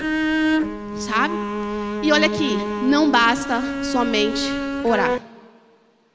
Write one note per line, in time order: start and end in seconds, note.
0.00 0.62 D#4
0.62 3.23 G#3
3.24 4.87 C#4
4.88 5.18 B3